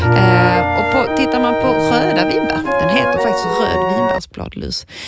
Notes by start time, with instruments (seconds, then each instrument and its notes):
0.00 tuba A#2, trombone D4, horn F4, trumpet A#4
0.51 tuba A#3, horn A#4, trumpet F5
1.05 trombone D#4, tuba D#4, trumpet G5
1.61 tuba D#3
2.10 tuba D#4
2.64 tuba C#4, trombone F4, horn C#5, trumpet G#5
2.91 tuba B3
3.15 tuba A#3, trombone F#4, trumpet A#5
3.42 tuba G#3, horn B4
3.68 tuba F#3, horn C#5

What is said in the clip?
Eh, och på, tittar man på röda vinbär, den heter faktiskt röd vinbärsbladlus,